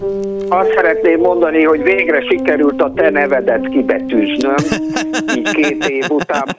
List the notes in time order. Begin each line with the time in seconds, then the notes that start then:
0.00 G3
0.58 A3
1.17 A#3
1.77 B3
2.34 C4
2.94 G3
3.54 C4
4.12 D4
4.70 D#4